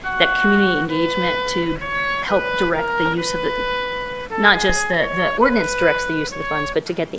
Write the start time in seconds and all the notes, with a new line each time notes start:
0.02 F#4
0.88 B4
1.80 C#5
2.28 B4
2.73 A#4
3.16 B4
4.30 A4
4.52 G#4
5.01 C#5
5.40 B4
6.31 C#5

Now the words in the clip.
that community engagement to help direct the use of the, not just the, the ordinance directs the use of the funds, but to get the